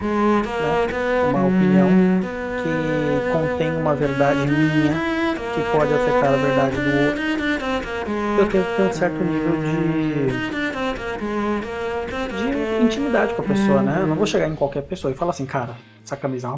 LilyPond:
\new Staff \with { instrumentName = "cello" } { \time 4/4 \tempo 4 = 134 gis4 ais4 b4 fis4~ | fis4 b2.~ | b4 cis'4 dis'4 e'4 | ais4 b4 c'4 d'4 |
dis'8 d'8 c'8 ais8 gis4 ais4 | dis2. dis'8 d'8 | c'8 ais8 gis4 ais4 c'8 ais8 | a4 ais4 g4 dis4 | }